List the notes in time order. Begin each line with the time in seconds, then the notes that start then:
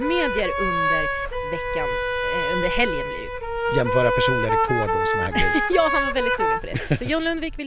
0.00 B4
0.42 C#5
1.31 B4
3.41 A#4
3.84 B4
4.48 A4
4.67 G#4
4.86 A4
5.31 G#4
5.71 C#5
6.16 B4
6.38 A4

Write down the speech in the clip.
medier under veckan. Eh, under helgen blir det ju. Jämföra personliga rekord och såna här grejer. Ja, han var väldigt sugen på det. Så John Lundvik, vill